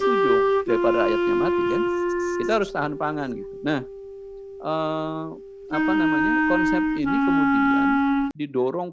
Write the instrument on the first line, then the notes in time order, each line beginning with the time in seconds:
clarinet
0.00 G4
0.65 F4
2.60 G4
5.70 D#4
7.02 C#4